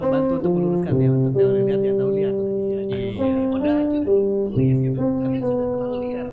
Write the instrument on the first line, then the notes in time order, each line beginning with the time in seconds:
tuba
0.01 C4
0.42 F3
0.90 C3
1.33 G3
3.18 C4
3.60 D4
4.05 G3
4.55 C3
4.97 C4
5.40 B3